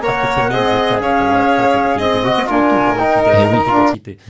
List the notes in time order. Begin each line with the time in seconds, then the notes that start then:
0.00 A#3 A#4 C#5 F#5
0.50 C4 G#4 D#5
1.00 C#4 C#5 F5
1.98 C4 D#5
2.23 F#4
2.46 D4 F4 A#4 G#5
2.96 D#4 G5
3.22 D#5
3.44 A#5
3.67 D4 F4